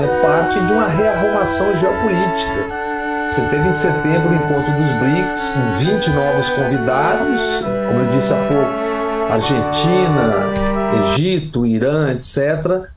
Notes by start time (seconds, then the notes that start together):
0.00 B3 D#4 F#4 F#5
0.45 F#4
0.70 B4
0.92 E4 G5
1.80 C#4 A4 A5
2.68 D4 F#5
3.59 D3
4.48 D4
5.37 C#4
5.83 B3 B4 G5
6.72 A3 F#4 F#5
7.61 G3 B4 E5
8.49 A3 C#4 A4
9.41 D3 F#4 D5
10.30 G3 G4 A#4
10.74 E5